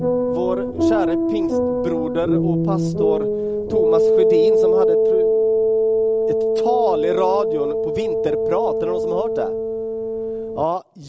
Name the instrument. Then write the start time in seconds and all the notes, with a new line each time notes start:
tuba
0.00 B3
0.78 E4
1.49 B3
2.25 E3
2.94 G#3
3.70 A3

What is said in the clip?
vår käre pingstbroder och pastor Thomas Sjödin som hade ett, ett tal i radion på Vinterprat. Är det någon som har hört det? Ja,